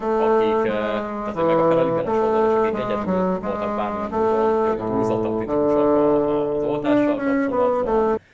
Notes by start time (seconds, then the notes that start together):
0.00 A3
0.67 G#3
1.34 E3
2.05 A3
2.72 G#3
3.05 F#3
3.41 G#3
4.10 A3
4.76 A2
5.46 D3
6.82 D4
7.16 C#4
7.50 B3
7.85 A3